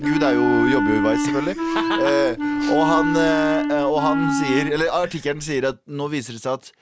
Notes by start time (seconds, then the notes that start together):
0.00 D4
1.54 E4
2.36 D4
3.94 C#4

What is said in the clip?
Gud er jo, jobber jo i Vice, selvfølgelig. Eh, og, han, eh, og han sier Eller artikkelen sier at nå viser det seg at